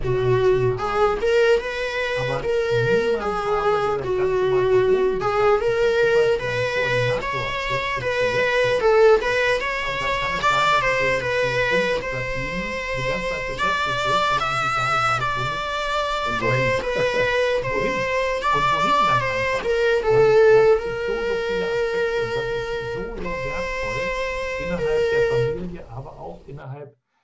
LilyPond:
\new Staff \with { instrumentName = "viola" } { \time 4/4 \tempo 4 = 75 fis'4 gis'8 ais'8 b'4 ais'4 | gis'4 fis'4. gis'8 ais'4 | b'4 cis''4 b'4 a'8 b'8 | cis''4 d''8 c''8 b'4 c''4~ |
c''4 d''4 e''4 d''4~ | d''8 c''8 b'4 c''4 d''4 | c''8 ais'8 a'4 ais'2~ | ais'4 c''2 ais'4 | }